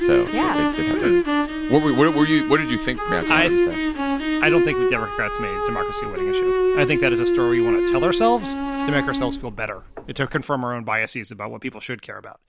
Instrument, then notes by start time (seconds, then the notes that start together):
viola
0.00 F4
0.27 D#4
0.52 D4
0.73 D#4
1.00 F4
1.25 D4
1.47 D#4
2.97 G#4
3.21 D#4
3.46 F4
3.70 D#4
3.95 C#4
4.19 D#4
4.44 F4
4.68 F#4
4.93 G#4
6.15 F#4
6.90 F4
8.40 C#4